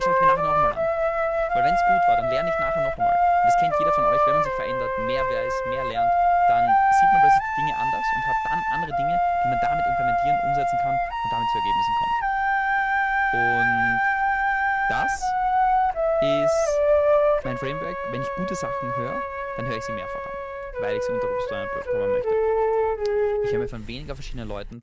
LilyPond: \new Staff \with { instrumentName = "flute" } { \time 4/4 \tempo 4 = 81 c''8 d''8 e''4 f''4 e''4 | f''4 d''4 c''2 | f''4 g''4 a''2 | f''2. ais''4~ |
ais''8 g''2.~ g''8~ | g''8 fis''4 e''4 d''4 cis''8~ | cis''1 | b'4 cis''8 b'8 a'4 gis'4 | }